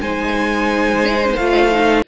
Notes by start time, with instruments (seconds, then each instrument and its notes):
0.00 cello G#3, viola D#4, violin C5 G#5
1.35 cello A3, viola F4, violin F5
1.71 viola D#4